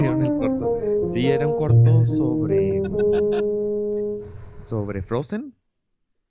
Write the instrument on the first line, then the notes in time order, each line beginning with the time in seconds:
tuba
0.00 D#4
0.21 D4
0.39 C4
0.62 A#3
0.80 G#3
1.01 F3
1.23 A#3
1.67 A#2
2.08 D#3
2.48 G3
2.91 G#3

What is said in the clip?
pusieron el corto. Sí, era un corto sobre sobre Frozen.